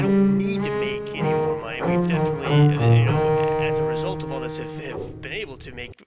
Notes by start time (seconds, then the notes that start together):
0.00 G3
0.60 G#3
1.21 D#3
1.85 F3
2.14 D#3
2.49 D3
2.78 A#2
3.09 D#3